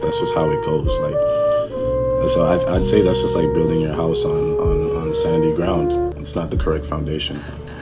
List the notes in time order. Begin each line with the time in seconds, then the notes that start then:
0.00 A#4
0.85 C5
1.12 D5
1.70 C5
2.77 A#4
3.92 G#4
5.02 A#4
5.57 F4